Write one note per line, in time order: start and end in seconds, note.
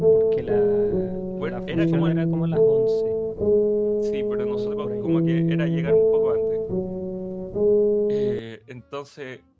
0.00 0.42 A3
0.47 0.89 G#3
0.91 1.72 F#3
1.72 2.53 E3
2.53 3.36 A3
3.39 5.04 G#3
5.04 5.86 E3
5.86 6.69 A3
6.69 7.53 F#3
7.54 8.37 G#3